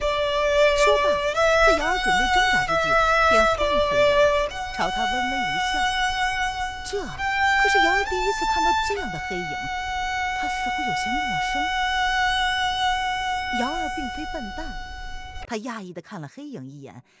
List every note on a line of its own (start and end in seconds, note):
0.00 1.34 D5
1.34 1.79 E5
1.80 2.67 F#5
2.67 3.57 E5
3.57 4.47 D5
4.50 7.16 F#5
7.16 8.05 G5
8.05 8.95 A5
8.96 15.45 F#5